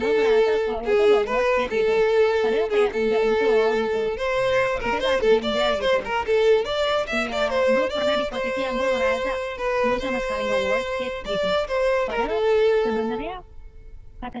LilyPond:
\new Staff \with { instrumentName = "violin" } { \time 4/4 \tempo 4 = 144 a'2 gis'4 b'4 | a'2~ a'8 gis'8 a'4~ | a'2 c''4. ais'8 | c''8 a'8 d''4 c''8 ais'8 a'4 |
d''4 e''8 d''8 c''4 d''4 | c''2. b'4 | c''2. d''4 | c''4 ais'8 a'2~ a'8 | }